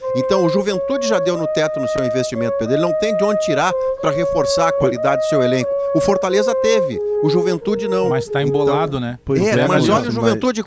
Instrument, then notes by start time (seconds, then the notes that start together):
horn
0.00 C5
0.67 C#5
1.33 D#5
2.32 C#5
2.65 D#5
3.67 C5
3.97 C#5
4.95 D#5
5.60 C#5
6.27 C5
6.91 G#4
7.61 A#4
8.27 G#4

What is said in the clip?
Então, o Juventude já deu no teto no seu investimento, Pedro. Ele não tem de onde tirar para reforçar a qualidade do seu elenco. O Fortaleza teve, o Juventude não. Mas está embolado, então, né? Pois é, é mas olha o Juventude mas...